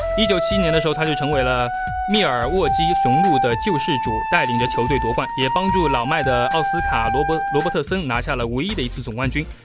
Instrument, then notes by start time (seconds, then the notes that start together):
flute
0.00 E5
0.89 F#5
2.61 G5
3.47 A5
5.20 A#5
6.04 G5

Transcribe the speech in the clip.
一九七一年的时候，他就成为了。密尔沃基雄鹿的救世主带领着球队夺冠，也帮助老迈的奥斯卡罗伯罗伯特森拿下了唯一的一次总冠军。